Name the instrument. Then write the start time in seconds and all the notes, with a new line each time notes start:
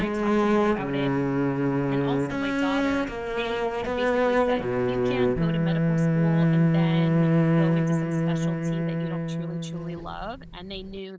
cello
0.00 G#3
0.77 C#3
2.30 C#4
3.08 A#3
3.85 B3
4.60 B2
5.35 E3